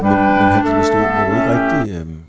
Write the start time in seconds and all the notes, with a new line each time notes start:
0.00 G3 D4 B4 G5
0.62 A3 A4 E5
0.95 B3
1.24 A2 C#4
1.52 G4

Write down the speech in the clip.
Men, men Hans, hvis du, når du ikke rigtig, øh,